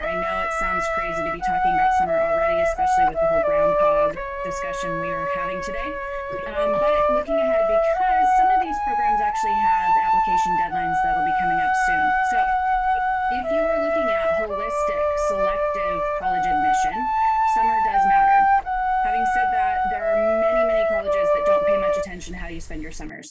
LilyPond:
\new Staff \with { instrumentName = "flute" } { \time 4/4 \tempo 4 = 87 e''2 fis''4 e''4 | fis''8 e''8 d''4 cis''2~ | cis''4. d''4 e''4 fis''8~ | fis''8 gis''4 a''2 fis''8~ |
fis''2.~ fis''8 e''8~ | e''4 d''2~ d''8 fis''8~ | fis''8 a''4. g''4 fis''4~ | fis''4 e''4. d''4. | }